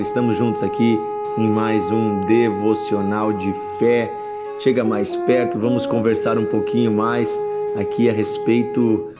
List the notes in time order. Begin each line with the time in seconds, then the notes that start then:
0.00 G#4
4.83 F#4
5.08 F4
5.60 C#4
6.08 G#4